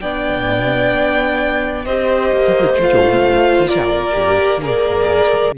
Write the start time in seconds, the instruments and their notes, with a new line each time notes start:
0.00 cello B3, viola D4, violin D5 G5
1.85 cello C4, viola G4, violin C5 D#5
2.32 cello A#3
2.73 cello A3, viola F4
2.82 violin F5
3.68 cello A#3, violin A#4 D5
4.12 viola G4
4.61 viola G#4, violin A#4 D5